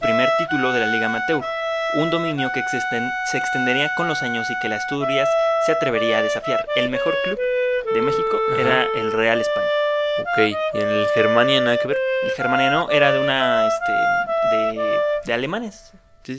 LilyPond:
\new Staff \with { instrumentName = "clarinet" } { \time 4/4 \tempo 4 = 126 e''4 fis''2 e''4~ | e''4 fis''2.~ | fis''2~ fis''8 e''4.~ | e''8 d''4 e''8 d''8 cis''4 b'8~ |
b'8 a'2. d''8~ | d''4. f''8 dis''8 d''4.~ | d''4 c''4 f''4 d''4 | e''4 f''4 e''4 d''4 | }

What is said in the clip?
primer título de la Liga Amateur, un dominio que existen- se extendería con los años y que la Asturias se atrevería a desafiar. El mejor club de México Ajá. era el Real España. Ok. ¿Y en el Germania nada que ver? El germaniano era de una, este, de, de alemanes, Sí,